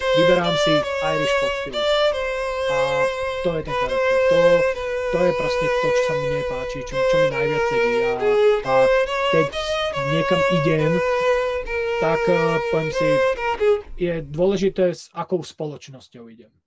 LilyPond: \new Staff \with { instrumentName = "violin" } { \time 4/4 \tempo 4 = 139 c''4 d''4 cis''2 | d''4 c''2.~ | c''8 b'8 c''2 b'4~ | b'1 |
c''4 ais'2 gis'4 | c''4 cis''4 dis''4 cis''4~ | cis''4 b'2 ais'4~ | ais'2 c''4 ais'8 gis'8 | }